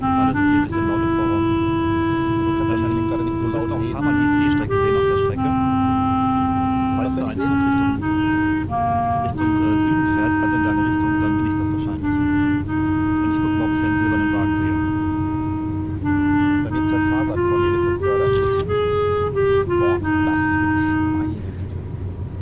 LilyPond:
\new Staff \with { instrumentName = "clarinet" } { \time 4/4 \tempo 4 = 90 c'8 d'8 e'2.~ | e'2 d'4 g'4 | c'2. cis'4 | dis'4 ais4 dis'2~ |
dis'2 d'4 dis'4~ | dis'1 | d'4 dis'4 f'4 g'4 | gis'4 g'8 f'8 dis'2 | }